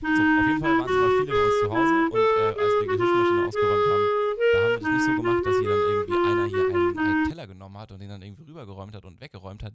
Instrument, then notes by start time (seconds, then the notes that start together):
clarinet
0.02 D#4
0.61 E4
0.84 F#4
1.27 G#4
1.71 E4
2.11 A4
2.55 G#4
2.85 F#4
2.97 F4
3.52 G#4
4.36 A#4
4.80 D#4
5.21 F4
5.42 F#4
5.63 G#4
6.07 F4
6.50 F#4
6.71 F4
6.93 D#4